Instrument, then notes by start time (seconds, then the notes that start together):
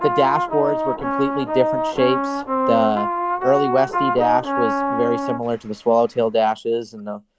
trombone
0.00 F4
0.49 D#4
1.01 C#4
1.46 D#4
1.97 C#4
2.46 C4
2.95 F4
3.41 F#4
3.93 F4
4.19 D#4
4.43 C#4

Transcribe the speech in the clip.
the dashboards were completely different shapes. The early Westy dash was very similar to the Swallowtail dashes and the